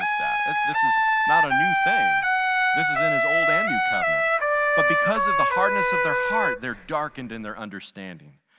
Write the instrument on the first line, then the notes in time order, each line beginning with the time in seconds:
trumpet
0.00 G#5
0.74 A5
1.49 G5
2.22 F#5
2.95 E5
3.67 F#5
4.02 E5
4.40 D5
5.15 C#5
5.50 B4